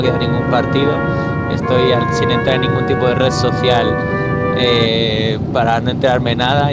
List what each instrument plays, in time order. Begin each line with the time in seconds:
0.00 tuba A#3, trombone C#4, horn F4, trumpet A#4
0.40 tuba C4
0.83 tuba C#4
1.61 tuba A#3, trombone F4, horn A#4, trumpet C#5
2.43 tuba F#3, trombone F#4
3.23 tuba B3, horn B4, trumpet D5
4.06 trombone G4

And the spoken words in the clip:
ha quedado ningún partido. Estoy al- sin entrar en ningún tipo de red social eh, para no enterarme nada.